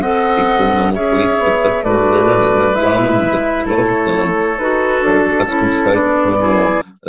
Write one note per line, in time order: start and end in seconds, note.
0.00 0.91 C4
0.00 0.93 A4
0.00 0.92 D#5
0.00 0.92 F#5
0.93 1.38 C#4
0.93 1.85 G#4
0.93 1.84 C#5
0.93 1.84 E5
1.38 1.82 B3
1.82 2.73 A3
1.82 2.74 F#4
1.82 3.65 B4
1.82 2.75 D5
2.73 3.64 G#3
2.73 4.56 E4
2.73 3.66 E5
3.65 4.58 A3
3.65 6.38 A4
3.65 4.58 C#5
4.58 5.01 D#4
4.58 5.47 F#4
4.58 5.04 B4
5.01 5.46 D4
5.01 5.93 A4
5.46 5.91 C#4
5.46 5.91 E4
5.91 6.82 B3
5.91 6.36 D4
5.91 6.82 D5
6.39 6.82 E4
6.39 6.82 G#4